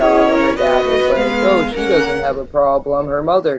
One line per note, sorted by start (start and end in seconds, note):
0.00 0.58 C#4
0.00 0.57 E4
0.00 0.28 G#4
0.00 0.56 C#5
0.28 0.56 A#4
0.56 0.84 B3
0.56 1.15 F#4
0.56 1.69 B4
0.56 1.13 D#5
0.84 0.99 A3
1.01 1.15 B3
1.15 1.73 G#3
1.15 1.74 B3
1.15 1.73 F5
1.69 2.31 A#3
1.69 2.32 C#4
1.69 2.27 A#4
1.75 2.33 F#5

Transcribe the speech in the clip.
all. Her dad was like oh she doesn't have a problem. Her mother